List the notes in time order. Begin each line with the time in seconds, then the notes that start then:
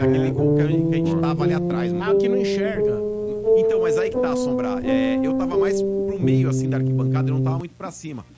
0.00 C3
0.36 D3
0.69 E3
1.39 F3
2.05 G3
2.74 G#3
3.43 A3
4.13 B3
4.85 C4
5.51 G3
6.21 C3